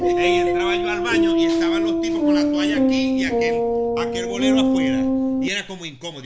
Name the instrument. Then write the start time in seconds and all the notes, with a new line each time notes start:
tuba
0.00 F4
1.11 E4
2.19 D4
2.74 C4
3.29 A#3
4.38 C4